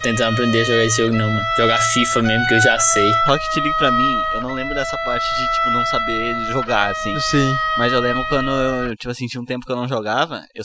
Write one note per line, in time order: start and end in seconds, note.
0.00 1.11 D#5
1.12 2.23 E5
2.23 2.76 F#5
2.76 3.32 E5
3.33 4.44 D#5
4.47 6.66 E5
6.66 8.88 D#5